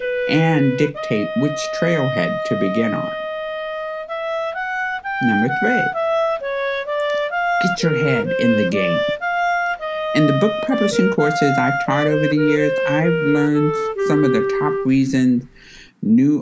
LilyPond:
\new Staff \with { instrumentName = "clarinet" } { \time 4/4 \tempo 4 = 129 b'2 dis''2~ | dis''1~ | dis''8. e''4 fis''4 g''4 fis''16~ | fis''8. e''4 cis''4 d''4 f''16~ |
f''8. ais'4 c''4 d''4 f''16~ | f''4 dis''2 d''8 ais'8 | f''4. d''8 c''8 ais'8 c''4 | ais'4 a'4 g'2 | }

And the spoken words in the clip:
and dictate which trailhead to begin on. Number three, get your head in the game. In the book publishing courses I've taught over the years, I've learned some of the top reasons new